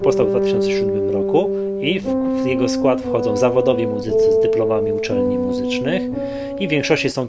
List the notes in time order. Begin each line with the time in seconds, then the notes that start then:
0.00 G3
2.04 C4
3.03 B3
4.07 A3
5.10 B3
6.12 C#4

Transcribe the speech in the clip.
powstał w 2007 roku i w, w jego skład wchodzą zawodowi muzycy z dyplomami uczelni muzycznych i w większości są